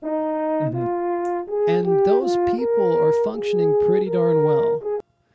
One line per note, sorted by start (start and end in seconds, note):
0.02 0.72 D#4
0.72 1.46 F4
1.47 1.84 G#4
1.84 2.21 G4
2.21 2.58 F4
2.58 3.32 A#4
3.33 4.06 G#4
4.06 4.80 A#4
4.81 5.00 G#4